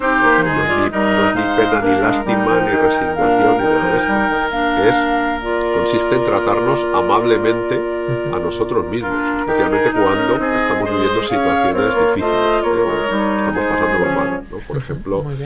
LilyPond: <<
  \new Staff \with { instrumentName = "flute" } { \time 4/4 \tempo 4 = 133 c''4. d''8 dis''4 f''4~ | f''4 g''2 f''4 | g''2 f''2 | d''1~ |
d''1 | ais'2 dis''2~ | dis''4 f''4 cis''4 dis''4 | cis''2 c''4 cis''4 | }
  \new Staff \with { instrumentName = "oboe" } { \time 4/4 g'4 gis'4 ais'4 c''4 | ais'1~ | ais'1~ | ais'1~ |
ais'1 | f'4 g'8 gis'8 ais'4 gis'4 | c''4 cis''4 f'4 c''4 | ais'2 gis'2 | }
  \new Staff \with { instrumentName = "clarinet" } { \time 4/4 dis'4. f'8 dis'2 | d'4 dis'2 d'4 | dis'2 d'2 | f'1~ |
f'1 | d'4 dis'2. | gis'2 ais'4 f'4~ | f'4 dis'2 cis'4 | }
  \new Staff \with { instrumentName = "bassoon" } { \time 4/4 c'8 ais8 gis4 g4 gis4 | ais8 gis8 g8 f8 dis4 ais,4 | dis8 f8 g8 dis8 ais2~ | ais1~ |
ais1~ | ais4 dis4 dis'8 cis'8 c'4 | gis4 cis'4 c'8 ais8 a4 | ais8 gis8 g4 gis4 f4 | }
>>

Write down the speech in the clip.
¿eh? Ah, que no es, ni, no es ni pena, ni lástima, ni resignación, ni nada de esto. Es, consiste en tratarnos amablemente a nosotros mismos, especialmente cuando estamos viviendo situaciones difíciles ¿eh? o estamos pasándolo mal, ¿no? Por ejemplo,